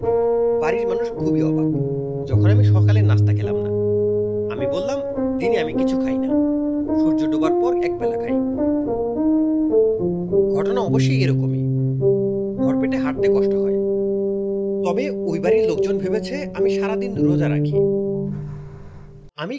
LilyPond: \new Staff \with { instrumentName = "tuba" } { \time 4/4 \tempo 4 = 105 ais2 dis4 cis4 | gis,2 gis2 | cis'4 c'8 ais8 c'4 d'4 | dis'4 f'4 ais8 c'8 d'8 ais8 |
dis'4 a8 f8 g4 c4~ | c4 g4 c'4 g4~ | g2. a8 g8 | fis4 g4 d4 g4 | }